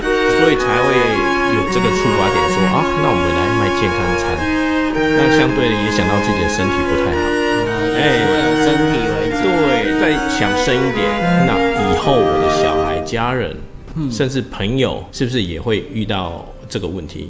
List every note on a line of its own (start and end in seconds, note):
0.00 0.55 D#4
0.00 1.10 F#4
0.00 0.59 A#4
0.00 0.56 F#5
0.56 1.10 B3
0.56 1.12 D#5
0.56 1.66 G#5
1.10 1.65 C#4
1.10 1.65 F4
1.10 4.37 C#5
1.65 1.94 F#3
1.65 2.75 F#4
1.65 2.75 A#5
1.94 2.21 G#3
2.21 2.48 A#3
2.49 2.75 F#3
2.75 3.84 C#4
2.75 4.39 F4
2.75 4.93 G#5
3.85 4.38 A#3
4.37 4.92 D#4
4.37 6.58 D#4
4.37 4.92 C5
4.93 5.49 D#3
4.93 5.48 A#4
4.93 5.48 G5
5.48 6.57 G#3
5.48 6.57 C5
5.48 7.11 G#5
6.57 7.12 C#4
6.57 7.65 F4
6.57 6.84 C#5
6.84 7.11 B4
7.11 7.66 D4
7.11 10.37 A#4
7.11 7.66 A#5
7.65 9.26 D#4
7.65 8.20 D#4
7.65 9.30 F#5
8.22 9.31 D#3
9.26 9.83 A#3
9.26 9.81 D4
9.26 9.84 F5
9.81 10.63 D#4
9.81 10.10 D#4
9.81 10.93 F#5
10.14 10.39 C#4
10.37 10.66 B3
10.37 11.46 B4
10.65 10.93 A#3
10.65 10.92 F#4
10.92 11.21 G#3
10.92 11.19 G#4
10.92 12.01 F5
11.19 11.48 F3
11.19 11.45 G#3
11.45 12.02 A#3
11.45 11.72 C#4
11.45 11.75 A#4
11.72 11.99 B3
11.72 12.02 G#4
12.01 13.11 D#3
12.01 13.11 A#3
12.01 13.12 G4
12.01 13.10 D#5